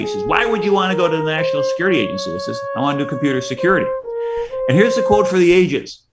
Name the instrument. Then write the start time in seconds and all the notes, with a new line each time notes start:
horn
0.00 G#4
0.89 A#4
1.36 C5
1.79 C#5
3.57 C5
4.04 A#4
4.49 C5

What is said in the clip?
He says, Why would you want to go to the National Security Agency? I says, I want to do computer security. And here's the quote for the ages.